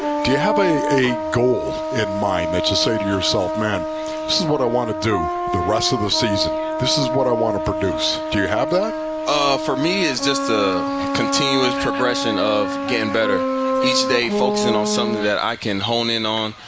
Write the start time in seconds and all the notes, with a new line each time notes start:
0.00 D4
1.06 D#4
5.09 F4
6.11 D#4
10.17 C#4
13.19 C4
14.27 G#3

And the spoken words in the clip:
Do you have a, a goal in mind that you say to yourself, man, this is what I want to do the rest of the season? This is what I want to produce. Do you have that? Uh, for me, it's just a continuous progression of getting better. Each day, focusing on something that I can hone in on